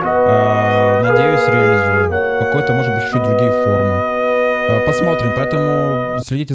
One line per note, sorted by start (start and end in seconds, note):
0.00 1.05 B3
0.00 1.03 F#4
0.00 2.09 B4
0.00 1.03 D#5
1.03 1.56 A#3
1.03 2.11 G#4
1.03 2.07 F5
1.56 2.08 G#3
2.09 3.10 A#3
2.09 6.23 F#4
2.09 3.12 C#5
2.09 3.12 F#5
3.10 6.21 B3
3.10 6.22 B4
3.10 6.22 D#5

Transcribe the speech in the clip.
Э, Надеюсь, реализую. Какой-то, может быть, чуть другие формы. Э, Посмотрим, поэтому следите